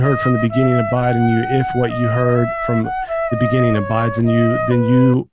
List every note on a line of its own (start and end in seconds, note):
0.01 0.48 D#5
0.49 0.95 E5
0.95 1.88 F#5
1.88 2.35 D#5
2.35 2.82 E5
2.83 3.06 F#5
3.07 3.29 E5
3.29 3.74 D#5
3.74 4.21 C#5
4.24 4.69 D#5
4.69 5.14 B4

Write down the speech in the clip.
heard from the beginning abide in you. If what you heard from the beginning abides in you, then you